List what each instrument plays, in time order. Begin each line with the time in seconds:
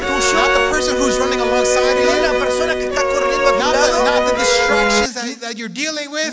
0.00 cello A#3, viola F#4, violin C#5 F#5
0.73 cello B3, violin B4 D#5
2.90 cello A#3, violin C#5
3.62 cello B3, violin B4 D#5
4.36 cello A#3, viola G#4, violin F5
4.68 cello G#3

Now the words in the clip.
tuyo, not the person who's running alongside of no en you, la persona que está corriendo a tu not the, lado, not the distractions that, that you're dealing with.